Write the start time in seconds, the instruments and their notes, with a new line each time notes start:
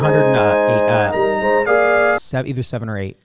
0.00 tuba G#3, trombone D#4, horn C5, trumpet G#5
1.10 tuba G3, horn A#4, trumpet A#5
1.40 tuba G#3, horn C5
1.65 tuba A#3, trombone G#4, horn D5, trumpet F5